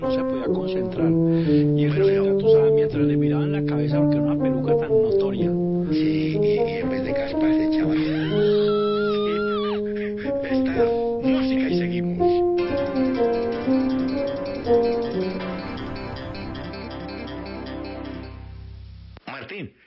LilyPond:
\new Staff \with { instrumentName = "tuba" } { \time 4/4 \tempo 4 = 123 c'4 fis4 e4 d4 | g4 a4 d2 | d'4 c'8 ais8 a8 g8 f4 | dis4 gis8 ais8 c'8 cis'8 dis'4 |
dis4 gis2.~ | gis4 cis'8 c'8 ais4 c'4 | f4 f'4 cis'8 c'8 ais4 | c'4 cis'4 ais4 fis4 | }